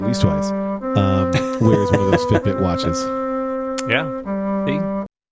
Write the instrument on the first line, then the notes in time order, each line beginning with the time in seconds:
bassoon
0.00 G3
0.80 C4
1.61 B3
2.41 C4
4.25 G3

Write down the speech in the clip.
least twice. Um, wears one of those Fitbit watches. Yeah, see,